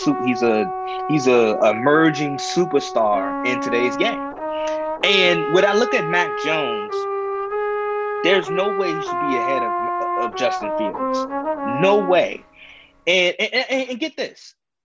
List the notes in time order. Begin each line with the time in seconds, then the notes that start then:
0.00 F#4
3.11 C#4
4.37 D#4
5.04 G#4
6.89 G4
7.49 G#4
8.46 G4
9.06 F4
10.32 F#4
10.61 D#4
10.97 C4
11.28 C#4
11.44 D#4
11.56 C#4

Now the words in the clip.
he's a he's a emerging superstar in today's game. And when I look at Mac Jones, there's no way he should be ahead of, of Justin Fields. No way. And, and, and get this